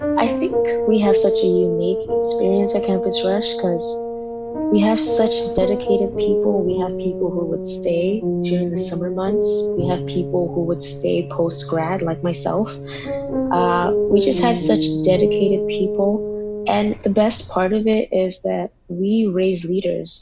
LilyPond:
\new Staff \with { instrumentName = "tuba" } { \time 4/4 \tempo 4 = 115 d'8 c'8 ais4 a2 | ais1~ | ais8. dis'4 ais4 b8 ais8 gis16~ | gis8. fis2. f16~ |
f8. fis4 gis4 cis4~ cis16~ | cis1~ | cis4 cis'8 c'8 ais8 gis8 g8 f8 | dis4 gis2. | }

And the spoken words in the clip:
I think we have such a unique experience at Campus Rush because we have such dedicated people. We have people who would stay during the summer months. We have people who would stay post grad like myself uh, we just had such dedicated people. And the best part of it is that we raise leaders.